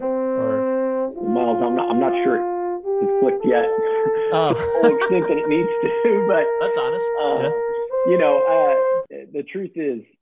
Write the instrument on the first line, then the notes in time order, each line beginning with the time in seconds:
horn
0.00 C4
1.15 F4
2.83 G4
3.40 A4
4.51 A#4
7.89 C5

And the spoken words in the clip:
Or, Miles, I'm not, I'm not sure has clicked yet Oh. the full extent that it needs to. But That's honest. uh, yeah. you know, uh, the truth is,